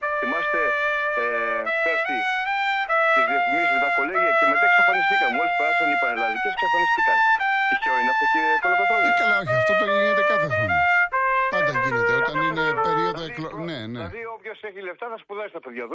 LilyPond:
\new Staff \with { instrumentName = "trumpet" } { \time 4/4 \tempo 4 = 146 d''1 | e''4 fis''4 g''4 e''4 | f''2 e''4 f''4 | g''4 f''2 g''8 fis''8 |
ais''4 a''4 g''4 a''4~ | a''4 f''2 dis''4 | d''4. dis''8 f''4 c''4 | d''8 c''8 ais'4 c''8 ais'8 a'4 | }